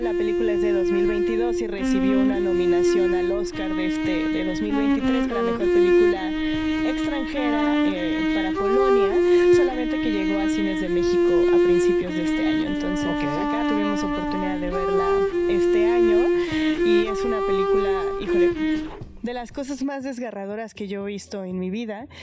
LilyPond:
\new Staff \with { instrumentName = "viola" } { \time 4/4 \tempo 4 = 102 f'2. c'4 | f'2 dis'2 | cis'8 c'8 ais8 f'4 dis'4.~ | dis'8 d'4 dis'4 g'4 f'8~ |
f'8 dis'2 f'4.~ | f'8 dis'4 d'2~ d'8~ | d'4 g'4 f'2 | dis'8 f'8 g'2 f'8 dis'8 | }